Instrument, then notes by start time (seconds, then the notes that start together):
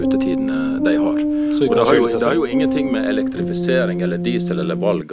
tuba
0.00 C4
0.78 D4
1.66 A#3
2.50 C4
3.35 F3